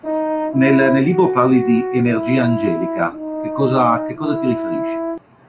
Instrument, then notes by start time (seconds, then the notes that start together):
horn
0.03 D#4
0.52 E4
1.03 F#4
2.05 E4
3.11 D#4
4.15 E4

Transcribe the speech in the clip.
Nel, nel, libro parli di energia angelica, che cosa, che cosa ti riferisci?